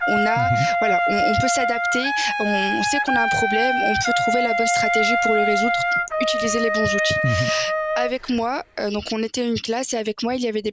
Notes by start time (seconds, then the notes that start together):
0.00 F5
2.03 G#5
3.06 G5
4.04 F5
6.10 D#5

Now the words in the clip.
On a, mhm. voilà, on, on peut s'adapter. On, sait qu'on a un problème. On peut trouver la bonne stratégie pour le résoudre, utiliser les bons outils. Avec moi, euh, donc on était une classe et avec moi il y avait des